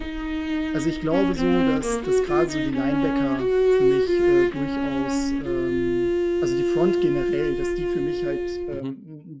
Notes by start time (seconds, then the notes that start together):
0.00 D#4
1.11 C#4
1.36 C4
1.81 A#3
2.03 F#4
2.27 F4
2.49 D#4
2.73 C#4
3.39 F#4
4.06 F4
4.52 C#4
5.45 F4